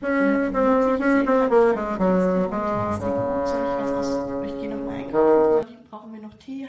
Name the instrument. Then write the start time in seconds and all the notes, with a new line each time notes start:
bassoon
0.02 C#4
0.53 C4
0.99 C#4
1.25 C4
1.49 A#3
1.74 G#3
1.98 F#3
2.50 G#3
2.98 C#3
5.12 D#3